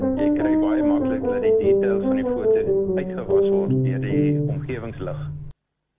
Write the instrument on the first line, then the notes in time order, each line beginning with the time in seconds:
tuba
0.00 C4
0.17 D4
0.39 D#4
0.79 D4
1.00 C4
1.23 B3
1.41 A3
1.62 G3
2.02 C4
2.22 B3
2.42 A3
2.65 G3
2.86 F#3
3.28 G3
3.67 C3
4.09 D3